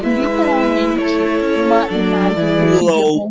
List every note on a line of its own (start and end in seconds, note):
0.00 0.94 G#3
0.00 1.88 E4
0.00 0.97 B4
0.00 0.97 E5
0.97 1.40 A3
0.97 2.39 A4
0.97 1.89 C#5
1.40 1.87 C#4
1.88 2.35 F#3
1.88 2.35 D4
1.88 2.81 D5
2.35 2.81 E3
2.35 2.81 E4
2.35 2.81 G#4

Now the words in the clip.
literalmente uma imagem do O Kid LOL